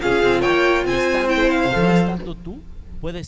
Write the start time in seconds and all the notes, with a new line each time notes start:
0.00 C#4 F4 G#4 F5
0.22 C4
0.41 A#3 C#5 G5
0.84 C4 C5 G#5
1.27 E4 G5
1.50 F5
1.72 F3 A4